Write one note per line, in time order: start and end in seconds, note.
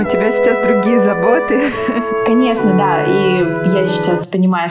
0.00 1.73 G#3
0.00 1.73 B3
0.00 1.69 B4
0.00 0.85 E5
0.85 1.69 D5
1.70 2.58 A3
1.70 2.57 E4
1.70 3.39 A4
1.70 2.55 C#5
2.56 3.42 D3
2.56 3.41 F#4
2.56 4.24 B4
3.41 4.24 E3
3.41 3.83 E4
3.41 4.24 G#4
3.83 4.24 D4